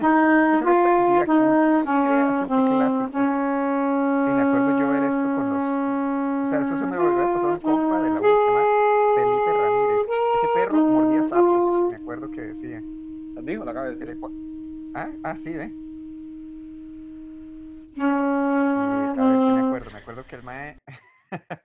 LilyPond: \new Staff \with { instrumentName = "saxophone" } { \time 4/4 \tempo 4 = 97 dis'4 f'4 dis'4 cis'4 | c'4 cis'2.~ | cis'2.~ cis'16 f'8.~ | f'16 dis'4 gis'2~ gis'8.~ |
gis'16 ais'4 dis'4 f'4 dis'8.~ | dis'1~ | dis'1~ | dis'4 cis'2 c'4 | }